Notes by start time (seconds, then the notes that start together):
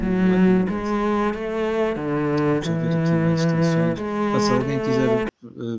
0.01 F#3
0.68 G#3
1.34 A3
1.96 D3
2.65 E3
3.97 G#3
4.61 A3